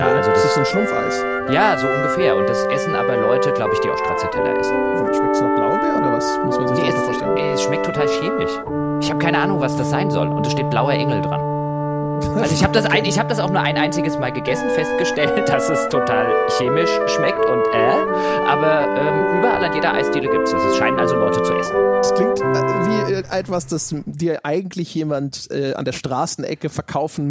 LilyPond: <<
  \new Staff \with { instrumentName = "trumpet" } { \time 4/4 \tempo 4 = 83 f''2 e''4 d''4~ | d''4 c''4 b'4 a'4~ | a'4 d''4 e''2 | fis''1~ |
fis''1 | gis''4 fis''8 e''8 d''4 e''8 d''8 | cis''4 d''4 b'2 | c''4 d''2 c''4 | }
  \new Staff \with { instrumentName = "horn" } { \time 4/4 c''4 d''4. c''4. | b'4 a'4 g'2 | fis'2 b'4 a'4~ | a'1~ |
a'1 | b'4 cis''4 b'2 | a'2 g'4. f'8 | e'4 a'4 g'2 | }
  \new Staff \with { instrumentName = "trombone" } { \time 4/4 a'4 g'2.~ | g'4. fis'16 e'16 d'2~ | d'2. cis'4 | d'1~ |
d'1~ | d'4 cis'4 fis'4 e'4~ | e'4 d'2. | c'2 b4 e'4 | }
  \new Staff \with { instrumentName = "tuba" } { \time 4/4 a4 b4 c'4 g4~ | g4 a4 b8 c'8 d'4~ | d'4 b4 g4 a4 | d1~ |
d2. d'4 | b4 ais4 b8 a8 gis4 | a8 g8 fis4 g8 fis8 g8 gis8 | a8 g8 f4 g4 c4 | }
>>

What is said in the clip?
Ja, also das, das, ist so ein Schlumpfeis. ja, so ungefähr. Und das essen aber Leute, glaube ich, die auch Stracciatella essen. Schmeckt es nach Blaubeer oder was muss man sich Nee, darunter es, vorstellen? äh, es schmeckt total chemisch. Ich habe keine Ahnung, was das sein soll. Und es steht blauer Engel dran. Also ich habe das, ein, ich hab das auch nur ein einziges Mal gegessen, festgestellt, dass es total chemisch schmeckt und äh, aber ähm, überall an jeder Eisdiele gibt's das. Es scheinen also Leute zu essen. Es klingt äh, wie äh, etwas, das dir eigentlich jemand äh, an der Straßenecke verkaufen